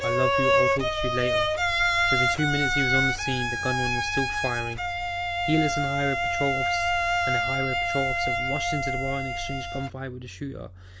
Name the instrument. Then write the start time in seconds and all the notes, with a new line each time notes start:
violin
0.00 C#5
0.80 D#5
1.57 F5
2.38 F#5
3.17 G#5
4.77 F5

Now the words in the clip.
I love you. I'll talk to you later." Within two minutes, he was on the scene. The gunman was still firing. Helus and highway patrol officer and a highway patrol officer rushed into the bar and exchanged gunfire with the shooter.